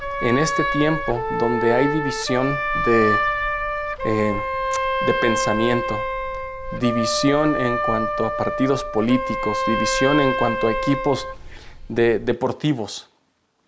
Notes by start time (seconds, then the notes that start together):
0.00 C#5
1.14 A4
2.26 D5
3.98 C5
6.81 D5
9.07 C5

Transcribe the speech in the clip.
en este tiempo donde hay división de, eh, de pensamiento, división en cuanto a partidos políticos, división en cuanto a equipos de, deportivos,